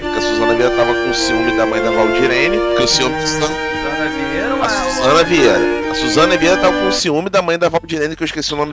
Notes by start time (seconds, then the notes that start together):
0.00 D4 F4 D5 A5
0.57 A#3 G5
1.17 E4 C5
1.46 A3
1.72 F4 F5
2.31 A#3 A#4 D5
2.89 D#3 D#4 G5
3.51 D#4
4.10 C#4
4.65 C4 C5 G#5
5.23 D4 F4 A#4
5.79 D#4 G5
6.11 C5
6.39 B3 D4 D5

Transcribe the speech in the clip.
Porque a Suzana Vieira tava com ciúme da mãe da Valdirene. Porque o ciúme Suzana, Suzana Vieira ou a a, ou a Suzana Vieira. A Suzana Vieira tava com ciúme da mãe da Valdirene, que eu esqueci o nome